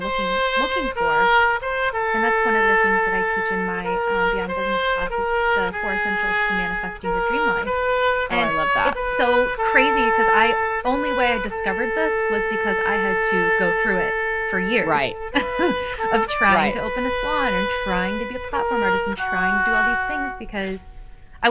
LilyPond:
\new Staff \with { instrumentName = "oboe" } { \time 4/4 \tempo 4 = 94 c''4. ais'4 c''8 a'4~ | a'2 ais'4 c''4 | ais'4 gis'2 ais'4 | b'4 cis''4 b'4 a'4~ |
a'4 b'4 a'2~ | a'1 | b'4 a'8 d''8 b'2~ | b'4 ais'4 fis'2 | }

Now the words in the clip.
looking looking for and that's one of the things that I teach in my um, Beyond Business class. It's the four essentials to manifesting your dream life. Oh, I love that. It's so crazy because I only way I discovered this was because I had to go through it for years, Right. of trying Right. to open a salon and trying to be a platform artist and trying to do all these things because I